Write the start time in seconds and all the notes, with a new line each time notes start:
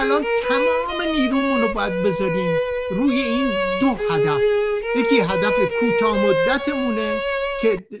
0.00 G#4
0.21 A#4
0.41 B4
0.88 D#5
1.31 C#5
1.76 B4
3.07 C#5
3.97 G#4
4.82 A#4
5.28 B4
5.69 A#4
6.11 C5
6.57 C#5